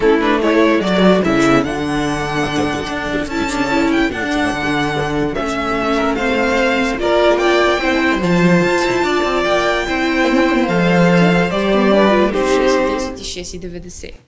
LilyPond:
<<
  \new Staff \with { instrumentName = "violin" } { \time 4/4 \tempo 4 = 146 a'8 b'8 cis''4 d''4 e''4 | fis''1 | a''4. g''8 fis''2~ | fis''4 e''2 f''4~ |
f''4 d''4 g''2 | a''2. g''4~ | g''2 f''2 | d''2 c''2 | }
  \new Staff \with { instrumentName = "violin" } { \time 4/4 e'4 a'2.~ | a'1~ | a'1~ | a'2~ a'8 ais'8 c''4~ |
c''4 ais'4 d''4 c''4~ | c''2 d''2 | c''1~ | c''4 b'4 g'2 | }
  \new Staff \with { instrumentName = "viola" } { \time 4/4 cis'8 d'8 e'4 fis'4 e'4 | d'1 | e'8 d'8 e'4 d'2~ | d'4 cis'2 c'4~ |
c'4 f'2 e'4 | f'1 | e'2 a'2 | g'4. f'8 dis'2 | }
  \new Staff \with { instrumentName = "cello" } { \time 4/4 a2 fis4 cis4 | d2. d'4 | cis'2 d'4 d4~ | d4 a2.~ |
a4 ais2 c'4 | f4 f'8 e'8 d'8 c'8 ais4 | c'2 f2 | g2 c'2 | }
>>